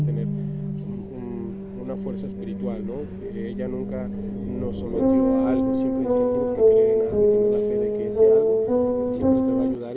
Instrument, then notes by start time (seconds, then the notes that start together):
tuba
0.00 G3
4.99 C4
6.03 B3
6.56 A3
7.11 G#3
8.15 A3
8.67 B3
9.22 C4